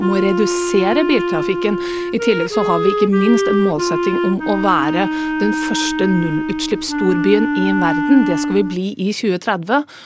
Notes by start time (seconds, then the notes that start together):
0.00 F4
2.17 A#4
2.49 G#4
3.10 G4
3.75 F4
4.36 D#4
6.87 D4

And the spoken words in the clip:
om å redusere biltrafikken. I tillegg så har vi ikke minst en målsetting om å være den første nullutslippsstorbyen i verden. Det skal vi bli i 2030.